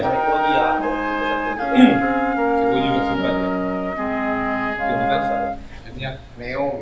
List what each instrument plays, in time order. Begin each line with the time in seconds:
0.00 bassoon D#4, clarinet D#4, oboe A#4, flute G5
0.78 bassoon G#3, oboe C5, flute G#5
1.56 clarinet C#4, bassoon C#4, oboe G#4, flute F5
2.00 bassoon C4
2.36 bassoon A#3, oboe A#4
2.78 bassoon G#3
3.16 bassoon F#3, flute D#5
3.95 bassoon G#3, clarinet C4, oboe G#4
4.74 bassoon C#3, clarinet G#3, flute F5